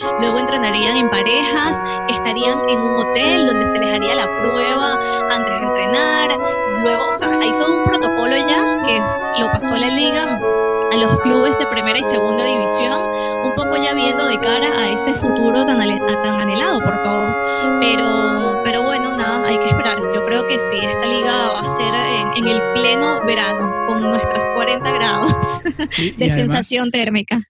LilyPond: <<
  \new Staff \with { instrumentName = "trumpet" } { \time 4/4 \tempo 4 = 75 cis''2. dis''4~ | dis''4 e''4 fis''8 e''8 dis''4 | e''4 fis''4 gis''4 a''4 | gis''2 fis''4 gis''4~ |
gis''4 f''4 fis''4 gis''4~ | gis''4 f''2 fis''4 | f''4 dis''2 cis''4 | fis''8 f''8 dis''8 cis''8 dis''4 cis''4 | }
  \new Staff \with { instrumentName = "saxophone" } { \time 4/4 gis'4 ais'2 b'4 | dis''4 cis''2 b'4~ | b'8 ais'8 b'2 cis''8 dis''8 | e''8 dis''16 e''16 cis''2 c''4~ |
c''4 gis'4 ais'4 gis'4 | c''4 cis''2.~ | cis''2 c''4 gis'4 | cis''2 c''4 gis'4 | }
  \new Staff \with { instrumentName = "trombone" } { \time 4/4 f'2 fis'2 | gis'2 fis'2 | e'4 fis'4 e'4. fis'8 | e'8 dis'8 e'4 a'4 dis'4~ |
dis'4 cis'2 dis'4 | gis'2. fis'4 | gis'4 ais'4 gis'8 fis'8 f'4 | ais'4 dis'8 f'8 fis'4 f'4 | }
  \new Staff \with { instrumentName = "tuba" } { \time 4/4 cis'4 ais4 fis4 b4 | c'4 cis'8 b8 ais4 b4 | cis'4 dis'4 e'8 dis'8 cis'4 | c'8 b8 a2 gis4~ |
gis4 cis'8 b8 ais4 c'4 | gis4 cis'4 c'4 ais4 | gis4 fis4 gis4 cis4 | fis4 gis2 cis4 | }
>>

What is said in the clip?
luego entrenarían en parejas, que estarían en un hotel donde se les haría la prueba antes de entrenar. Luego, o sea, hay todo un protocolo ya que lo pasó la liga a los clubes de primera y segunda división, un poco ya viendo de cara a ese futuro tan, a- tan anhelado por todos. Pero, pero bueno, nada, hay que esperar. Yo creo que sí, esta liga va a ser en, en el pleno verano, con nuestros 40 grados Sí, de además- sensación térmica.